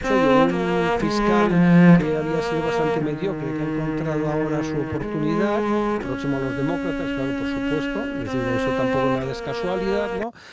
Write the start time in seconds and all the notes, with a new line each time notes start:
0.03 C4
0.50 A#3
1.00 G#3
1.50 F3
2.01 A#3
3.00 D#3
5.01 G#3
6.01 C#4
8.25 C4
9.22 A#3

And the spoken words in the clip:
chollo, un fiscal que había sido bastante mediocre, que ha encontrado ahora su oportunidad, próximo a los demócratas, claro, por supuesto, es decir, eso tampoco nada es casualidad, ¿no?